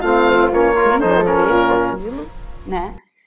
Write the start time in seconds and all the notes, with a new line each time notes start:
0.00 A3 C4 F4 F5
0.53 A#3 C#4 C#5
0.75 F4 A#4
0.99 F3 D#4 A4 C5
1.26 C#4 A#4
1.48 A#2 F4